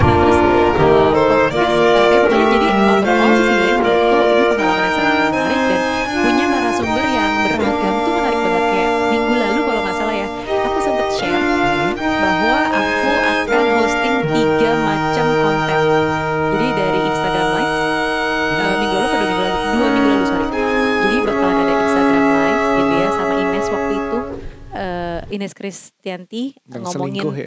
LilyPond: <<
  \new Staff \with { instrumentName = "violin" } { \time 4/4 \tempo 4 = 79 ais'4. c''8 d''4 e''4 | f''4 d''4 g''4 gis''4~ | gis''4 g''4 f''2~ | f''4.~ f''16 dis''4 f''4 g''16~ |
g''8. gis''4 f''4 g''4~ g''16~ | g''4.~ g''16 fis''2~ fis''16~ | fis''2. gis''4 | e''1 | }
  \new Staff \with { instrumentName = "clarinet" } { \time 4/4 f'4 g'8 a'8 ais'2 | c''4 ais'2 c''4 | ais'1~ | ais'1~ |
ais'8. c''4 ais'2~ ais'16~ | ais'1~ | ais'2. gis'4~ | gis'1 | }
  \new Staff \with { instrumentName = "saxophone" } { \time 4/4 d'4 dis'4 f'4 g'4 | f'2 dis'2 | f'4 dis'4 d'2~ | d'4.~ d'16 g'4 f'4 dis'16~ |
dis'4.~ dis'16 d'4 dis'4~ dis'16~ | dis'1~ | dis'1 | cis'1 | }
  \new Staff \with { instrumentName = "double bass" } { \time 4/4 ais4 dis4 ais4 a8 g8 | a4 ais4 dis'8 d'8 c'4 | d'4 dis'4 ais2~ | ais4.~ ais16 dis'4 d'4 dis'16~ |
dis'8. gis4 ais4 dis4~ dis16~ | dis1~ | dis4 dis'4 cis'4 c'4 | cis'1 | }
>>